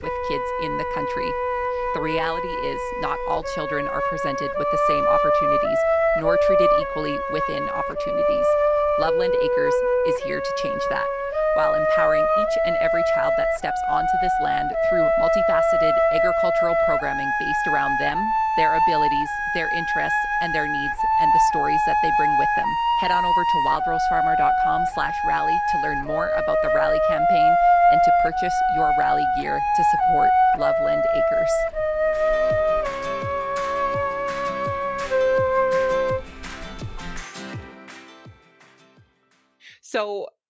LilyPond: \new Staff \with { instrumentName = "flute" } { \time 4/4 \tempo 4 = 53 b'2. cis''4 | d''4 e''8 d''8 cis''4 d''4 | b'4 cis''4 dis''4 e''4 | fis''4 e''2 gis''4 |
a''4 gis''4. a''8 gis''4 | ais''4 fis''4 gis''4 dis''4 | f''4 fis''4 gis''8 fis''8 e''4 | dis''4 cis''2 c''4 | }